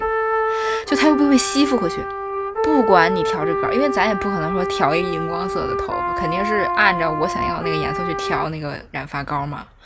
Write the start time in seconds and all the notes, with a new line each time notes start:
0.00 A4
0.87 G4
2.54 A4
3.38 G4
5.90 F4
7.60 G4